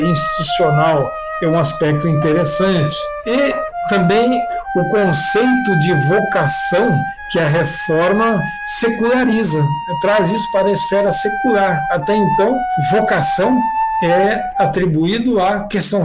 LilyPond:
\new Staff \with { instrumentName = "flute" } { \time 4/4 \tempo 4 = 130 dis''4 f''4 dis''2 | d''2. dis''4 | f''2 g''2~ | g''2.~ g''8 gis''8~ |
gis''1~ | gis''8 ais''2.~ ais''8 | g''2 a''4 fis''4~ | fis''8 g''8 a''4. g''8 fis''8 g''8 | }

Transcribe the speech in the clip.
institucional, é um aspecto interessante. E também o conceito de vocação que a reforma seculariza, traz isso para a esfera secular. Até então, vocação é atribuído à questão